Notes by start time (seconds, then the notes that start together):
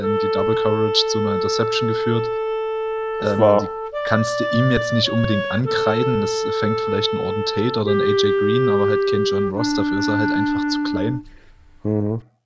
0.00 A4
3.92 D5
5.04 C#5
5.64 A4
7.84 G4
9.54 D4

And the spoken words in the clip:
in die Double Coverage zu einer Interception geführt. Das ähm, war kannst du ihm jetzt nicht unbedingt ankreiden. Das fängt vielleicht ein Orden Tate oder ein AJ Green, aber halt kein John Ross. Dafür ist er halt einfach zu klein. Mhm.